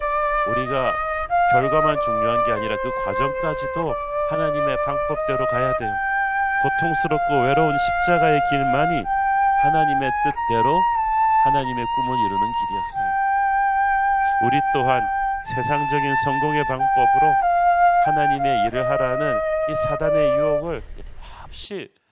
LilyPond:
\new Staff \with { instrumentName = "flute" } { \time 4/4 \tempo 4 = 93 d''4 dis''4 f''8 dis''8 d''4 | c''2 d''2 | dis''4 g''2 f''4~ | f''2 g''4. gis''8 |
ais''4 a''4 ais''2 | g''1 | a''2 g''4 f''4 | g''8 f''8 dis''2 d''4 | }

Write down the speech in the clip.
우리가 결과만 중요한 게 아니라 그 과정까지도 하나님의 방법대로 가야 돼요. 고통스럽고 외로운 십자가의 길만이 하나님의 뜻대로 하나님의 꿈을 이루는 길이었어요. 우리 또한 세상적인 성공의 방법으로 하나님의 일을 하라는 이 사단의 유혹을 끊임없이